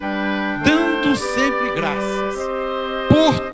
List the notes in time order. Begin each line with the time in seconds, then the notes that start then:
0.00 G3 D4 B4 G5
0.58 A3 C5
1.14 B3 G4 D5
1.77 G3 B4
2.33 C4 C5 D#5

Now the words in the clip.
Dando sempre graças por